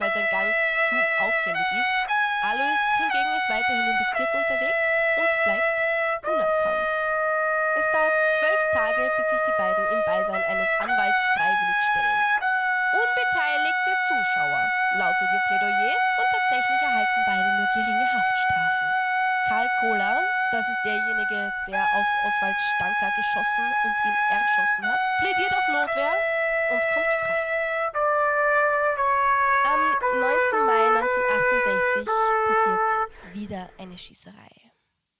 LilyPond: \new Staff \with { instrumentName = "trumpet" } { \time 4/4 \tempo 4 = 58 e''4. fis''8 gis''4 fis''4 | e''2 dis''2~ | dis''2 e''8 fis''8 gis''4 | fis''1~ |
fis''1~ | fis''4 gis''2. | fis''4 e''2 d''4 | cis''4 b'8 a'8 b'4 a'4 | }